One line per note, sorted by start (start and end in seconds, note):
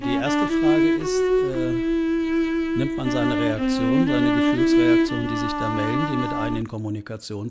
0.00 0.24 C#4
0.24 0.49 D4
0.49 1.00 E4
1.01 1.51 F#4
1.54 3.03 E4
3.03 3.54 D4
3.57 4.07 C4
4.07 4.57 D4
4.57 5.08 E4
5.08 6.60 D4